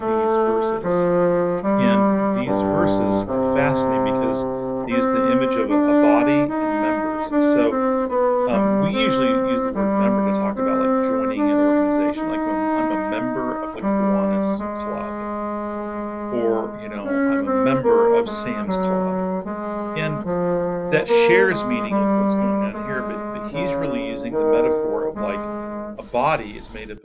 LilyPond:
\new Staff \with { instrumentName = "bassoon" } { \time 4/4 \tempo 4 = 74 a4 f4 g4 g,4 | c2 c'4 d'4 | dis'4 d'8 c'8 b8 g8 c'4 | g4 c'4 d'4 dis'4~ |
dis'4 g4 gis2~ | gis4 cis'8 c'8 ais8 gis8 fis4 | gis4 f4 ais8 gis8 g4 | gis4 cis4 dis4 gis4 | }